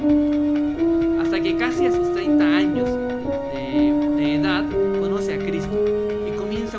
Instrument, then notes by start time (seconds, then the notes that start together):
tuba
0.00 D4
0.76 E4
1.76 F4
2.23 D4
2.73 B3
3.24 C#4
3.71 D4
4.71 G3
5.68 G#3